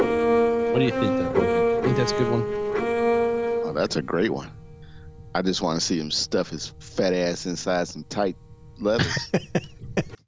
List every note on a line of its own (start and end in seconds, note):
0.00 0.89 A#3
0.89 1.35 C4
1.38 1.84 A#3
1.85 2.77 G#3
2.78 3.68 A#3
3.68 10.14 D#3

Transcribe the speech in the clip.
What do you think there, Hogan? Think that's a good one? Oh, that's a great one. I just want to see him stuff his fat ass inside some tight leathers.